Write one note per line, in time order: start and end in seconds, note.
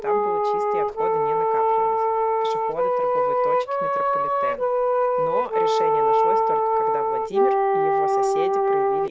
0.00 0.91 G#4
0.94 2.74 A4
2.74 3.65 B4
3.65 4.56 C#5
4.57 5.48 B4
5.48 7.29 A4
7.29 9.08 G4